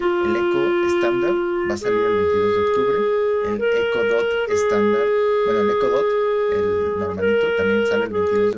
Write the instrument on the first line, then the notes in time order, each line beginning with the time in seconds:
clarinet
0.00 F4
1.80 G#4
3.58 A#4
4.47 G#4
7.18 A#4
8.10 G#4